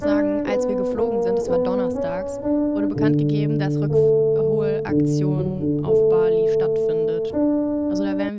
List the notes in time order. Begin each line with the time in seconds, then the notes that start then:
0.01 D4
0.47 B3
0.96 A#3
1.47 B3
1.94 C#4
2.43 D4
2.96 D3
3.89 A3
4.88 D3
5.37 F#3
5.59 D3
5.85 A3
7.33 D4